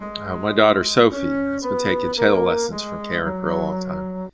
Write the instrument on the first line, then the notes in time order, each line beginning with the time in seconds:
bassoon
0.00 G#3
1.10 C#4
1.61 B3
2.16 A#3
2.69 G#3
3.23 F#3